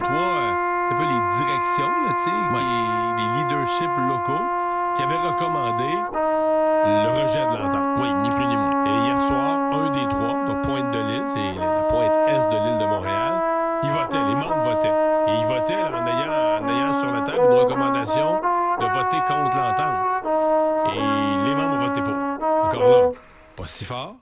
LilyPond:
\new Staff \with { instrumentName = "trombone" } { \time 4/4 \tempo 4 = 83 f'1~ | f'1~ | f'8 dis'2 cis'4.~ | cis'1 |
dis'2 e'4. cis'8 | dis'2 e'8 dis'8 cis'4 | b8 cis'8 dis'8 f'8 fis'2 | dis'4 cis'2 dis'8 b8 | }